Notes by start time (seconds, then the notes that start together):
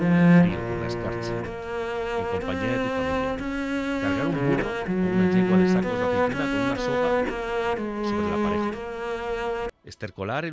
0.00 F3
0.48 A#2
1.45 A#3
2.41 C4
3.39 C#4
4.33 C#3
4.61 A#3
4.87 F#3
5.82 B3
6.32 C#4
6.76 B3
7.28 A#3
7.76 G#3
8.73 A#3